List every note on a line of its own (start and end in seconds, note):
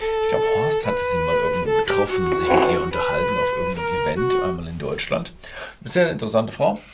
0.00 0.82 A4
0.82 1.65 B4
1.65 1.86 A4
1.87 2.08 G4
2.09 2.91 F#4
2.91 3.74 B4
3.75 4.15 A#4
4.15 4.57 F#4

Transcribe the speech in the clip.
Ich glaube, Horst hatte sie mal irgendwo getroffen, sich mit ihr unterhalten auf irgendeinem Event, einmal in Deutschland. Sehr interessante Frau.